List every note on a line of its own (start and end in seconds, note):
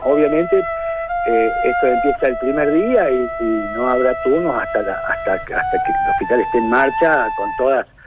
0.00 1.07 E5
1.07 2.17 F5
2.18 5.47 E5
5.49 5.83 F#5
5.83 6.20 G5
6.20 7.67 A5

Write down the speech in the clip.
Obviamente eh, esto empieza el primer día y, no habrá turnos hasta, hasta, hasta que el hospital esté en marcha con todas